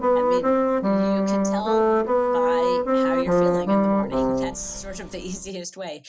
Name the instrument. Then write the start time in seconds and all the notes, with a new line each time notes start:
bassoon
0.00 B3
0.42 C4
0.82 G3
1.64 A3
2.05 B3
2.85 C4
3.26 F3
3.65 G3
4.10 C3